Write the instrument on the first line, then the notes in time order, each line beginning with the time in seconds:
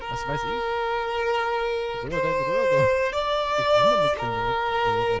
violin
0.00 A#4
2.11 C5
3.12 D5
4.18 A#4